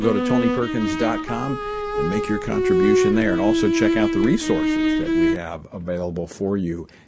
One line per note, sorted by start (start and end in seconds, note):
0.01 0.61 B3
0.61 1.25 D#4
1.26 2.51 G#4
2.51 3.13 F#4
3.13 4.40 E4
4.40 5.04 D#4
5.05 5.36 E4